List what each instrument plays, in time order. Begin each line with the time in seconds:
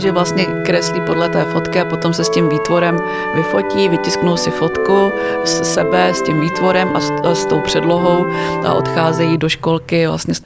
0.00 tuba E3, trombone E4, horn G#4, trumpet B4
2.17 tuba A3, horn A4, trumpet C#5
2.88 tuba F#3, trombone D4, trumpet D5
3.61 tuba G3, horn G4, trumpet B4
4.34 tuba B3, horn F#4, trumpet D5
4.70 tuba A3, trombone C4
5.04 tuba G#3, trombone B3, horn E4
5.41 tuba E3
5.78 tuba A3, trombone C4, trumpet C5
6.14 tuba G3
6.49 tuba F#3, trombone D4, horn A4
6.87 tuba D3
7.22 tuba G3, horn G4, trumpet B4
7.58 tuba F#3
7.95 tuba E3, trombone C4, trumpet C5
8.31 trombone D4
8.67 tuba C3, trombone E4, trumpet A4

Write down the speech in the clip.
že vlastně kreslí podle té fotky a potom se s tím výtvorem vyfotí, vytisknou si fotku s sebe s tím výtvorem a s, a s tou předlohou a odcházejí do školky vlastně s,